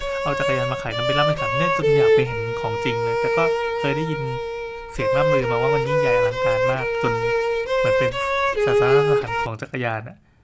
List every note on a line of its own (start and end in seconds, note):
0.00 0.88 C#5
0.90 1.35 D5
1.37 1.81 C#5
1.81 2.25 A4
2.25 4.96 A#4
4.97 5.41 C5
5.41 5.86 A#4
5.86 6.31 B4
6.31 6.76 C5
6.77 7.66 A#4
7.66 8.11 C5
8.12 8.55 C#5
8.55 9.22 G#4
9.26 9.46 A#4